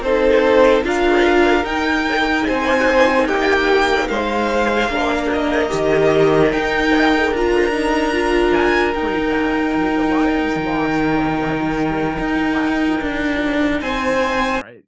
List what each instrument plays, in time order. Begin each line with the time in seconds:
0.00 cello C4, viola D#4, violin A4 C5
0.83 cello D4, viola F4, violin A#4 F5
1.63 viola D#4, cello D#4, violin G5
2.46 cello C4, violin C5 G#5
3.27 cello A#3, violin G4 G5
4.07 cello G#3, violin C5 F5
4.89 cello A#3, viola D4, violin A#4
5.32 violin D#5
5.68 cello D#3, viola G4
6.50 viola D#4, cello D#4, violin G5
7.31 cello D4, viola F4, violin A#5
7.71 viola D#4
8.12 viola F4
8.53 violin G#5
8.94 cello D#4, viola D#4, violin G5
10.55 cello D#3
12.19 cello D#4
13.01 cello D4
13.81 cello C4, violin C5 G#5